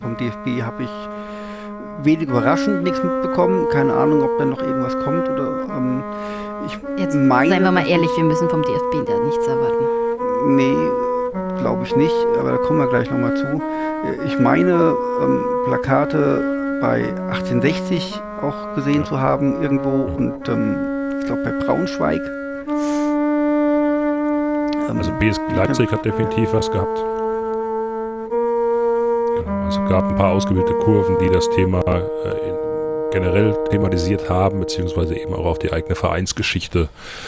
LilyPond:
\new Staff \with { instrumentName = "bassoon" } { \time 4/4 \tempo 4 = 53 gis2 cis'8 c'8 ais4 | c'4 gis4 cis'4 b4 | ais4 b4 fis8 ais8 b8 cis'8 | dis'8 cis'8 b4 cis'4 fis4 |
gis4 cis4 cis'2 | d'2 dis'4 a4~ | a4 ais4 g4 ais4 | dis1 | }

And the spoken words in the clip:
Vom DFB habe ich wenig überraschend nichts mitbekommen. Keine Ahnung, ob da noch irgendwas kommt oder ähm, ich Jetzt meine, seien wir mal ehrlich, wir müssen vom DFB da nichts erwarten. Nee, glaube ich nicht, aber da kommen wir gleich nochmal zu. Äh, Ich meine, ähm, Plakate bei 1860 auch gesehen Ja. zu haben irgendwo und ähm, ich glaube bei Braunschweig. Ähm, Also BSG Leipzig hat definitiv was gehabt. Genau, also gab ein paar ausgewählte Kurven, die das Thema äh, generell thematisiert haben, beziehungsweise eben auch auf die eigene Vereinsgeschichte